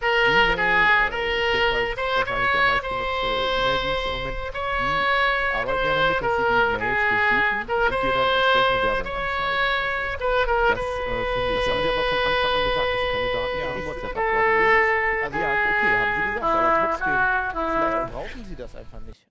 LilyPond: \new Staff \with { instrumentName = "oboe" } { \time 4/4 \tempo 4 = 106 ais'4 gis'4 ais'4. c''8 | cis''4 c''2. | cis''2 c''4 ais'4 | gis'4. ais'8 c''2 |
cis''2 b'8 ais'8 b'4~ | b'1~ | b'4 a'2 gis'4~ | gis'4 e'4 fis'4 e'4 | }